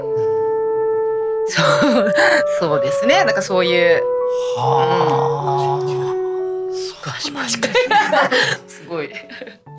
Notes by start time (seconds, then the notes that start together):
0.00 A4
1.55 D5
2.67 C#5
3.47 B4
4.63 A#4
5.40 F#4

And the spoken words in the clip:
そうそうですね。なんかそういう。はあ、うん。すごい。